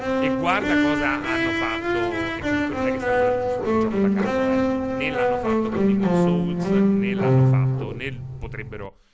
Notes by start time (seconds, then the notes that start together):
0.00 C4
0.62 D4
1.24 E4
1.82 F4
2.12 E4
2.42 D4
2.72 C4
3.00 B3
3.65 A3
3.91 G3
4.25 C4
5.13 B3
5.43 A3
5.75 G3
6.03 F3
6.63 G3
7.21 C3